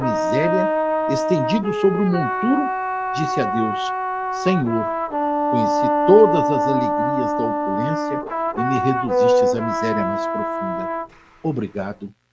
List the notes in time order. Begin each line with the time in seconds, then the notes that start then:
0.00 D#4
1.62 G#4
2.13 F#4
4.65 E4
5.11 D4
8.29 E4
8.56 F#4
9.06 B3
9.57 E4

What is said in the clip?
miséria, estendido sobre o monturo, disse a Deus: Senhor, Conheci todas as alegrias da opulência e me reduzistes à miséria mais profunda. Obrigado,